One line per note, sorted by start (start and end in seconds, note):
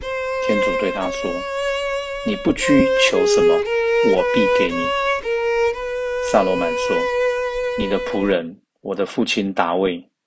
0.02 1.00 C5
1.00 2.57 C#5
2.60 3.12 C5
3.13 3.65 G#4
3.65 4.16 A#4
4.16 4.68 B4
4.69 5.21 C#5
5.23 5.73 A#4
5.73 8.34 B4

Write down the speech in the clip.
天主对他说：“你不拘求什么，我必给你。”萨罗曼说：“你的仆人，我的父亲达卫，